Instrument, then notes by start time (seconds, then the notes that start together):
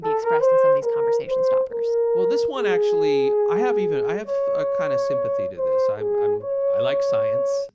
horn
0.02 A4
0.23 A#4
0.40 C5
0.83 A#4
1.27 C5
1.70 A#4
2.55 G#4
4.24 C#5
5.56 C5
5.97 G#4
6.40 C#5